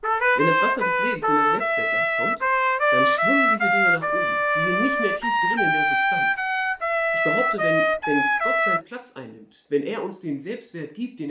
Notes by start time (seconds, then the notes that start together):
0.03 A4
0.20 B4
0.38 C5
0.79 B4
1.22 A4
1.59 E5
2.40 C5
2.79 D5
3.17 E5
3.59 F5
4.01 D5
5.21 A#5
5.56 G5
6.37 F#5
6.80 E5
7.57 D#5
8.01 G#5
8.40 E5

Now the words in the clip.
wenn das Wasser des Lebens in das Selbstwertglas kommt, dann schwimmen diese Dinge nach oben. Sie sind nicht mehr tief drin in der Substanz. Ich behaupte, wenn, wenn Gott seinen Platz einnimmt, wenn er uns den Selbstwert gibt, den